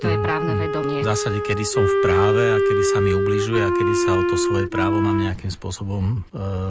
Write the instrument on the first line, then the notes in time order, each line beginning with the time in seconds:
clarinet
0.00 G#4
1.73 G4
3.50 F4
4.71 E4